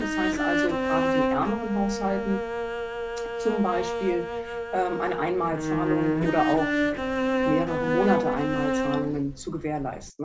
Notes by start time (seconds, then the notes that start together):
0.00 D#4
0.36 D4
0.69 C4
1.45 A#3
5.52 D#3
6.25 D#4
6.58 D4
6.97 C4
7.67 B3
8.37 C4